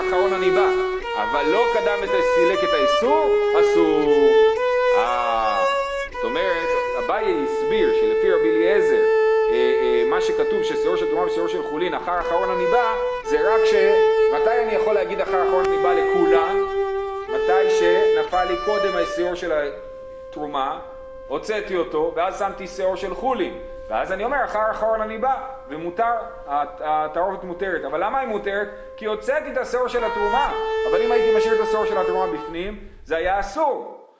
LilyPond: \new Staff \with { instrumentName = "violin" } { \time 4/4 \tempo 4 = 59 fis'4 ais'4 b'8 d''8 gis'4 | a'8 b'8 cis''4 b'4 a'4~ | a'1 | b'4 a'2 g'4~ |
g'4 a'4 d''4 c''4~ | c''1~ | c''1~ | c''4. ais'8 a'2 | }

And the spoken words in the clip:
אחרון אני בא, אבל לא קדם וסילק את האיסור, אסור. אה, זאת אומרת, אביי הסביר שלפי רבי אליעזר, אה, אה, מה שכתוב ששעור של תרומה ושעור של חולין, אחר אחרון אני בא, זה רק ש... מתי אני יכול להגיד אחר אחרון אני בא לכולה? מתי שנפל לי קודם השעור של התרומה, הוצאתי אותו, ואז שמתי שעור של חולין. ואז אני אומר, אחר אחרון אני בא, ומותר, התערובת מותרת. אבל למה היא מותרת? כי הוצאתי את השעור של התרומה. אבל אם הייתי משאיר את השעור של התרומה בפנים, זה היה אסור.